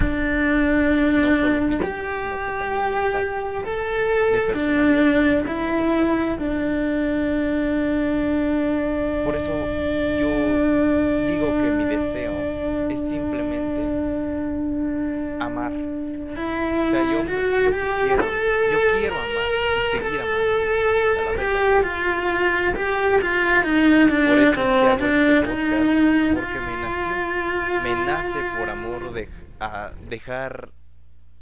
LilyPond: \new Staff \with { instrumentName = "cello" } { \time 4/4 \tempo 4 = 66 d'2 g'2 | a'4 d'4 e'4 d'4~ | d'1~ | d'1~ |
d'2 e'4 fis'8 g'8 | a'4 ais'4 a'4. g'8 | f'4 g'8 f'8 dis'8 d'8 c'8 d'8 | dis'4 f'2. | }